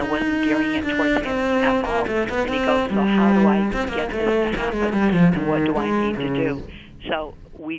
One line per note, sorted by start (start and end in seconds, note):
0.00 0.82 D#4
0.82 1.23 D4
1.23 1.84 C4
1.84 2.05 A#3
2.07 2.28 A3
2.29 2.48 B3
2.48 2.89 C4
2.89 3.72 G3
3.73 3.88 C4
3.88 4.08 A#3
4.12 4.53 A3
4.55 4.72 A#3
4.72 4.93 G#3
4.93 5.12 G3
5.12 5.33 F3
5.35 5.74 D#3
5.74 6.15 G#3
6.16 6.57 C#3